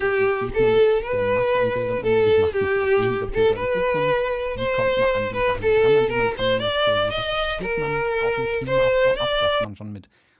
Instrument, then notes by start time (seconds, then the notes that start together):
violin
0.00 G4
0.54 A4
1.02 B4
2.02 A4
2.52 G4
3.34 A4
3.55 B4
4.56 C5
5.32 B4
5.62 A4
6.09 A#4
6.37 C5
6.59 D5
7.10 D#5
7.62 A#4
8.66 C5
9.16 D5